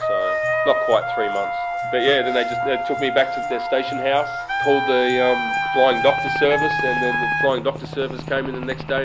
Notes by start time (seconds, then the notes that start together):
0.00 D#5
1.00 F5
4.48 G5
6.49 G#5